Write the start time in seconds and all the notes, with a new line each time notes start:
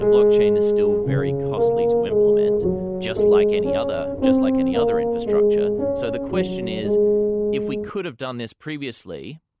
0.00 G#3
1.06 C#3
1.56 A#3
2.09 G#3
2.63 F#3
3.16 G#3
3.64 C#4
4.21 C4
4.73 A#3
5.26 G#3
5.78 C#4
6.31 F#3
6.83 G#3